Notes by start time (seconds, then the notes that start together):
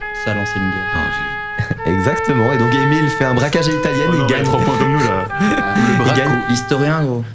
0.00 G#4
1.78 A4
3.52 B4
4.42 A4
5.28 G4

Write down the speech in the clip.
Ça a lancé une guerre. J'ai- Exactement. Et donc Émile fait un braquage à l'italienne Oh et non, gagne. trois points comme nous là. Le braco. braco. Historien, gros.